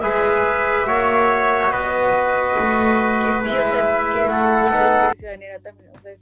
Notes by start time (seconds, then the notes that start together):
0.00 G#3 G#4 B4 E5
0.86 A#3 F#4 C#5
1.71 B3 B4 D#5
2.59 A3
3.44 G#3 E4 E5
4.27 A3 A4 F#5
4.70 B3 D#4